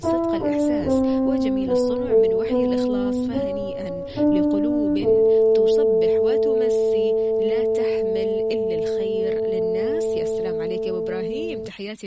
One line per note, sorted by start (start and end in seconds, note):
0.03 0.42 E4
0.42 0.84 D4
0.85 1.67 C4
1.67 2.08 B3
2.08 2.49 A3
2.49 3.32 B3
3.32 4.16 C#4
4.16 5.00 D4
5.02 11.68 A3